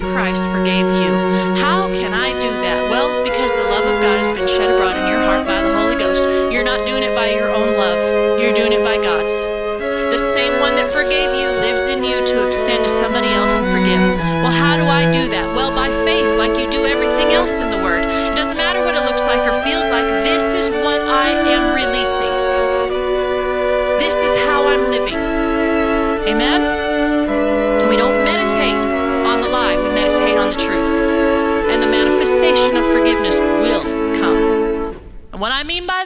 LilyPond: <<
  \new Staff \with { instrumentName = "violin" } { \time 4/4 \tempo 4 = 55 cis''2 dis''4 f''4 | fis''4 e''8 dis''2~ dis''8~ | dis''4 e''4 fis''4 dis''4 | e''8 fis''8 gis''4 cis''4. d''8 |
e''4 g''2 fis''4~ | fis''4 d''2 e''4 | fis''4 e''2 d''4 | cis''4 b'2 a'4 | }
  \new Staff \with { instrumentName = "violin" } { \time 4/4 ais'2 b'2 | cis''8 dis''8 cis''4 c''2~ | c''4 cis''2 b'4~ | b'2 a'2~ |
a'4 d''4 e''4 d''4 | cis''4 b'2 a'4~ | a'4 b'4 fis'4. gis'8 | a'2 gis'4 e'4 | }
  \new Staff \with { instrumentName = "viola" } { \time 4/4 fis'2. gis'4 | fis'8 dis'8 e'8 fis'8 gis'2~ | gis'2 fis'2 | b4 e'2.~ |
e'4 b'4 a'4. e'8 | fis'2 g'4 e'4 | d'2 cis'4 d'4 | e'4 fis'4 e'8 d'8 cis'4 | }
  \new Staff \with { instrumentName = "cello" } { \time 4/4 fis2 b4 ais8 gis8 | ais8 c'8 cis'4 gis2~ | gis4 cis'8 b8 ais4 b8 a8 | gis8 fis8 e4 a4. b8 |
cis'4 b4 cis'4 d'4 | ais4 b2 cis'4 | d'4 gis4. ais8 b4 | cis'4 d'8 b8 e'4 a4 | }
>>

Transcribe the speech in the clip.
Christ forgave you. How can I do that? Well, because the love of God has been shed abroad in your heart by the Holy Ghost. You're not doing it by your own love, you're doing it by God's. The same one that forgave you lives in you to extend to somebody else and forgive. Well, how do I do that? Well, by faith, like you do everything else in the Word. It doesn't matter what it looks like or feels like, this is what I am releasing. This is how I'm living. Amen? We don't meditate on the lie, we meditate on the truth. And the manifestation of forgiveness will come. And what I mean by